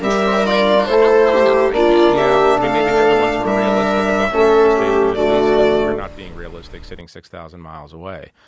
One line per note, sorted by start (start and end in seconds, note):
0.00 0.87 G3
0.00 0.43 G4
0.00 0.86 A#4
0.00 0.46 E5
0.44 0.87 F4
0.44 0.85 D5
0.85 1.72 A3
0.85 1.72 E4
0.85 1.31 A4
0.85 1.71 C5
1.32 1.75 G4
1.72 2.57 A#3
1.72 4.29 D4
1.72 2.16 F4
1.72 2.17 D5
2.16 2.58 G4
2.16 2.59 E5
2.58 3.44 A3
2.58 3.43 A4
2.58 3.46 F5
3.44 4.30 G3
3.44 4.31 A#4
3.44 5.14 E5
4.29 5.14 A3
4.29 5.15 C#4
4.29 4.76 A4
4.76 5.15 G4
5.14 6.00 D3
5.14 6.00 A3
5.14 6.01 F#4
5.14 6.00 D5